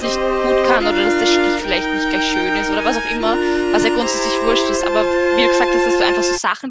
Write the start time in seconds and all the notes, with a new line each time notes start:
0.00 C4 G4 C5 D#5
0.78 D4 F4 A#4 F5
1.63 D#4 G5
2.78 G#5
3.19 D4 F4 A#5
3.98 E4 G4 C5
4.80 F4 A5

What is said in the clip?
nicht gut kann oder dass der Stich vielleicht nicht gleich schön ist oder was auch immer, was ja grundsätzlich wurscht ist. Aber wie du gesagt hast, dass du einfach so Sachen,